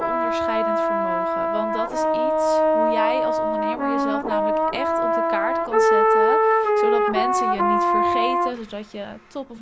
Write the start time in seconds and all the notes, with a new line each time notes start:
0.00 E4
1.90 D#4
3.77 C#4
4.26 D#4
4.74 E4
5.71 A4
6.64 G#4
7.14 F#4
7.58 F4